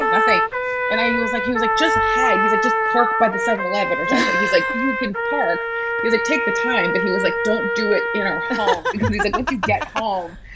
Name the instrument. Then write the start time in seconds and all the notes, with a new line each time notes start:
trumpet
0.00 A4
0.52 B4
1.54 A4
3.31 A#4
3.58 C5
5.14 A#4